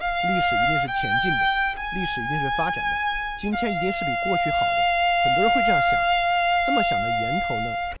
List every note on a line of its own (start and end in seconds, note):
0.00 0.87 F5
0.87 1.75 G5
1.76 3.52 G#5
3.52 7.93 F5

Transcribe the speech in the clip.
历史一定是前进的，历史一定是发展的，今天一定是比过去好的。很多人会这样想，这么想的源头呢，